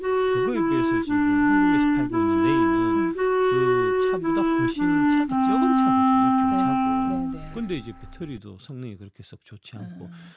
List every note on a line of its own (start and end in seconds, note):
0.00 0.52 F#4
0.52 1.04 E4
1.05 2.09 D4
2.09 3.14 E4
3.14 4.20 F#4
4.20 4.72 E4
4.75 5.27 D4
5.27 7.37 C4